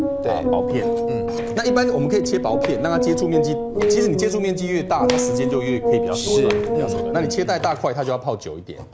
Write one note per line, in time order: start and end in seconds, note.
0.00 0.42 C#4
0.43 0.81 B3
0.81 1.64 A#3
1.64 2.47 B3
2.51 2.92 C#4
2.92 3.32 B3
3.32 3.73 A#3
3.75 4.12 G#3
4.12 4.95 F#3
4.99 5.82 B3
5.82 6.23 A#3
6.25 6.65 G#3
6.65 7.45 A#3